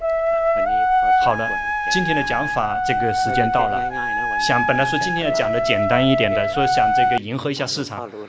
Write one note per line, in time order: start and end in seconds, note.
0.00 0.65 E5
0.65 1.27 F#5
1.27 2.58 G#5
2.60 3.90 F#5
3.90 5.20 G#5
5.23 6.53 E5
6.53 7.18 F#5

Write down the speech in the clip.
好了，今天的讲法这个时间到了。想本来说今天要讲的简单一点的，说想这个迎合一下市场，